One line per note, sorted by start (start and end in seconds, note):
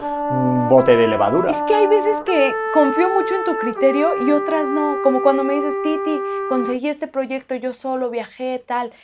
0.00 0.75 D4
0.76 1.49 E4
1.49 2.24 D4
2.26 3.75 A4
3.75 6.75 G4